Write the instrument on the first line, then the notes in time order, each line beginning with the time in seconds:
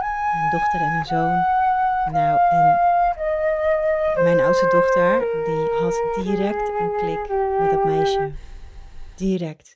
flute
0.00 G#5
1.07 F#5
2.12 F5
3.16 D#5
4.16 C5
5.19 A#4
6.24 G#4
7.28 G4